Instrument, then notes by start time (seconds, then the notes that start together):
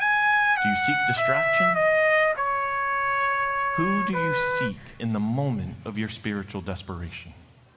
trumpet
0.00 G#5
0.57 F#5
1.16 E5
1.75 D#5
2.36 C#5
4.13 B4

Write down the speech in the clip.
Do you seek distraction? Who do you seek in the moment of your spiritual desperation?